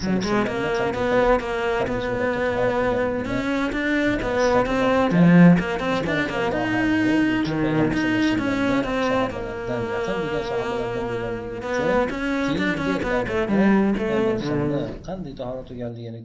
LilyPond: \new Staff \with { instrumentName = "cello" } { \time 4/4 \tempo 4 = 129 fis8 gis8 ais4 b4 ais4 | b2. cis'4 | d'4 b4 c'4 f4 | ais8 c'8 d'8 ais8 dis'2 |
dis4 dis'4 cis'4 c'4 | ais1~ | ais4 b4 cis'4 d'8 cis'8 | b8 a8 g4 a4 d4 | }